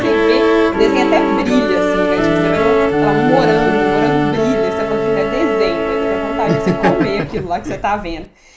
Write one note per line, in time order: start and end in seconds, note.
0.00 0.74 A3
0.00 0.74 E4
0.00 0.72 A4
0.00 0.72 C#5
0.72 1.44 G3
0.72 1.46 C#4
0.72 1.44 E4
0.72 1.44 A4
1.44 2.16 F#3
1.44 2.55 D4
1.44 7.23 A4
1.44 2.17 D5
2.17 2.54 E3
2.17 2.89 E5
2.54 2.90 A3
2.54 2.89 C#4
2.89 3.24 D3
2.89 4.34 D4
2.89 4.35 F#5
3.24 3.61 E3
3.64 3.98 F#3
3.98 4.34 D3
4.34 7.23 A3
4.34 7.25 C#4
4.34 7.24 E5